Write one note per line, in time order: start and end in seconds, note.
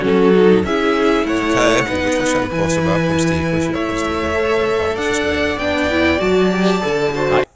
0.00 0.64 F#3
0.00 0.32 C#4
0.00 0.62 F#4
0.00 0.65 A4
0.34 0.65 D#4
0.64 1.23 C#4
0.64 1.85 E4
0.64 1.27 G#4
0.64 1.26 E5
1.23 1.85 A3
1.23 1.87 C#5
1.23 2.50 F#5
1.85 2.50 B3
1.85 2.47 D#4
1.85 3.72 B4
2.50 3.73 E3
2.50 4.34 E4
2.50 3.74 G#5
3.73 4.96 A3
3.73 4.95 C#5
3.73 4.97 E5
4.34 5.57 A4
4.95 5.57 D4
4.95 7.11 D5
4.95 5.58 F#5
5.57 6.19 B3
5.57 5.90 D4
5.57 6.20 G5
5.90 6.18 E4
6.18 6.82 F#3
6.18 6.49 F#4
6.18 7.44 A5
6.50 6.81 G4
6.81 7.44 D3
6.81 7.12 A4
7.14 7.44 F#4
7.14 7.44 C5